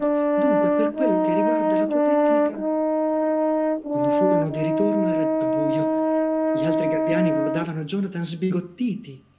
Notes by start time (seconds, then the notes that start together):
0.00 D4
0.94 D#4
1.89 D4
2.54 D#4
3.84 D4
4.48 D#4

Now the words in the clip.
Dunque, per quello che riguarda la tua tecnica... Quando furono di ritorno era già buio. Gli altri gabbiani guardavano Jonathan sbigottiti,